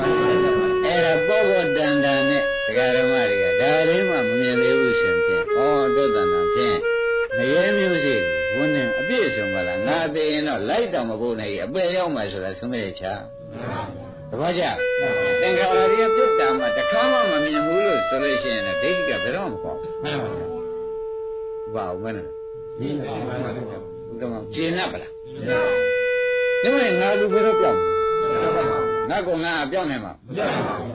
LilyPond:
\new Staff \with { instrumentName = "clarinet" } { \time 4/4 \tempo 4 = 66 fis'4 b'4 cis''4 b'4~ | b'4 ais'4 gis'4. ais'8 | c''2. cis''4~ | cis''1~ |
cis''16 b'4 a'4 d''4 e''8. | d''16 cis''4 a'2~ a'8.~ | a'1 | b'2 a'2 | }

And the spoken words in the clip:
အဲ့ဒါပေါ်ပေါ်တန်တန်နဲ့ဒကာဓမ္မတွေကဒါလေးမှမမြင်သေးဘူးရှင်ဖြင့်ဩတောတန်တန်ဖြင့်ငရဲမျိုးစေ့တွေဝန်းနေအပြည့်စုံပါလားငါသိရင်တော့လိုက်တော့မဖို့နိုင်အပေရောက်မှဆိုတာသုံးမဲ့ချာတပ ည့်ကြသင်္ခါရတွေပြတ်တာမှတခါမှမမြင်ဘူးလို့ဆိုလို့ရှိရင်တော့ဒိဋ္ဌိကဘယ်တော့မှမပေါ့မှန်ပါဗျာဘူးဘာအောင်မနဲ့ဒီပါပါဗျာဘုရားမကျေနပ်ပလားဒါပေမဲ့ငါသူဘယ်တော့ပြောင်းမလို့ပြောပါပါငါကငါအပြောင်းနေမှာပြောပါပါ